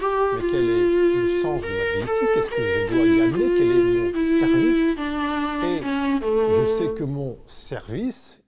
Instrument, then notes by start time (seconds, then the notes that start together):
viola
0.00 G4
0.39 F4
1.62 A#4
2.06 A4
2.51 A#4
2.91 E4
3.34 F4
4.14 E4
4.96 D4
5.82 C#4
6.21 A3